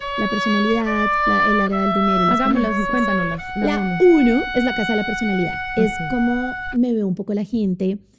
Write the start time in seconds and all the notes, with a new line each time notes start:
0.00 C#5
0.85 D5
1.71 E5
2.54 C#5
3.38 F#5